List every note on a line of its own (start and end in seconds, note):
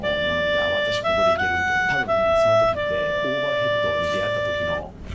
0.02 1.03 D5
1.03 1.37 E5
1.37 2.06 F#5
2.07 2.75 E5
2.75 4.82 D5